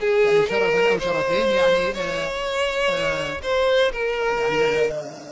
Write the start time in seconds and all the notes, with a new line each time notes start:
0.00 G#4
0.48 A#4
0.98 C5
1.93 C#5
3.42 C5
3.92 A#4